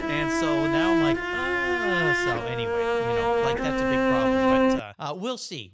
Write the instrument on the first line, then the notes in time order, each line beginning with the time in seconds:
cello
0.00 E4
1.15 F4
2.37 A#3
3.57 C4